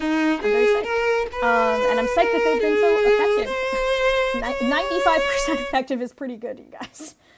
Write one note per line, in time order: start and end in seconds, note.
0.00 0.40 D#4
0.42 0.83 G#4
0.83 1.27 A#4
1.32 2.18 B4
2.18 2.60 A#4
2.60 3.45 G#4
3.45 4.42 C5
4.43 5.73 C#5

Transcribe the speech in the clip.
I'm very psyched, um, and I'm psyched that they've been so effective. Ninety-five percent effective is pretty good, you guys.